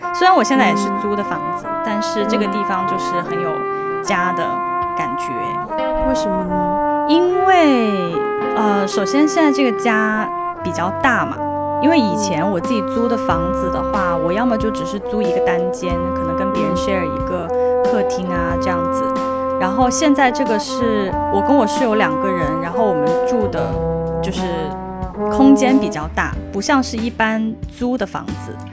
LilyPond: \new Staff \with { instrumentName = "trombone" } { \time 4/4 \tempo 4 = 74 f'2 e'4 f'4 | g'4 f'2 dis'4 | d'4 g'4 gis'4 g'4~ | g'8 f'8 e'4 d'4. c'8~ |
c'2~ c'8 b4 c'8~ | c'4. b4 c'4.~ | c'4 d'8 c'8 d'4 c'4 | b4 e4 fis4 gis4 | }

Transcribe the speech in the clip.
虽然我现在也是租的房子，但是这个地方就是很有家的感觉。为什么呢？因为呃，首先现在这个家比较大嘛。因为以前我自己租的房子的话，我要么就只是租一个单间，可能跟别人 share 一个 客厅啊这样子。然后现在这个是我跟我室友两个人，然后我们住的就是空间比较大，不像是一般租的房子。